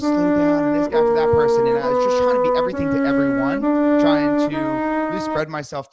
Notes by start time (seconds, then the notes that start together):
0.00 D4
0.91 A#3
1.80 B3
2.71 C#4
3.61 D4
4.51 D#4